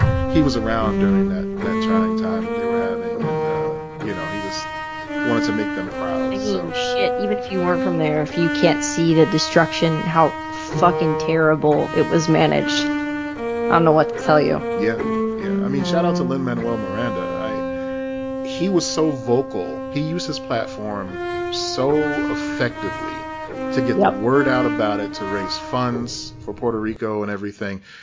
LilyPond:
\new Staff \with { instrumentName = "double bass" } { \time 4/4 \tempo 4 = 74 c'4 g4 a4 ais4 | dis4 dis'4~ dis'16 d'4 c'8.~ | c'16 b4 c'4 d'4 dis'8.~ | dis'4~ dis'16 dis4~ dis16 dis'4 d'8~ |
d'8 ais4 c'8 ais8 a8 g8 f8~ | f8 c'2.~ c'8~ | c'2 f'4 d'4 | dis'4 c'4 d'4 dis'4 | }